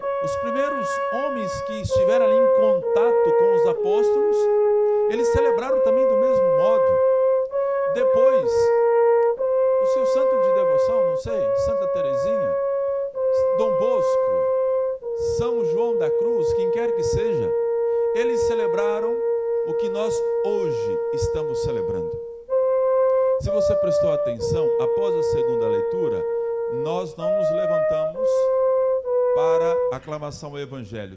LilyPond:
\new Staff \with { instrumentName = "horn" } { \time 4/4 \tempo 4 = 64 cis''2 c''4 ais'4 | gis'4. ais'8 c''2 | cis''8 c''8 ais'4 c''2 | cis''2 c''2 |
ais'1~ | ais'1 | c''4 d''4 ais'2~ | ais'4 dis''4 c''4 b'4 | }